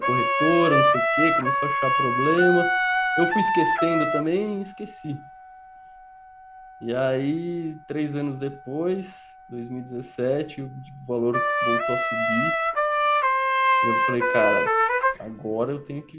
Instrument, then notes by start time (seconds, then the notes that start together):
trumpet
0.01 C#5
0.71 D5
0.93 E5
1.43 C#5
2.37 F#5
3.30 A5
3.77 E5
4.24 F#5
11.33 D5
11.79 E5
12.75 D5
13.22 C5
14.20 B4
14.66 A4
14.88 B4
15.02 C5